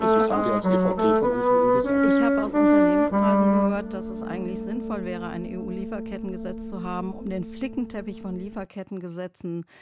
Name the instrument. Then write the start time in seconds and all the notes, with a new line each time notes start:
bassoon
0.00 A3
0.30 G#3
0.63 F#3
0.96 A3
1.21 B3
1.83 C#4
2.52 D4
3.11 G3
3.71 A3